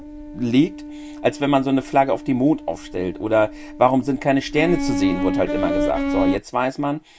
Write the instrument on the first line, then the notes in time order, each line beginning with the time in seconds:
viola
0.00 D4
4.53 C#4
5.46 D4
5.94 C#4